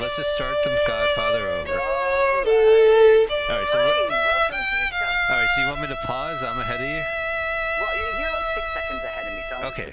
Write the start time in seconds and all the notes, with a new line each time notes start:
0.00 D5
1.66 C#5
2.45 A4
3.29 D5
4.09 E5
4.51 G5
4.91 F5
5.73 E5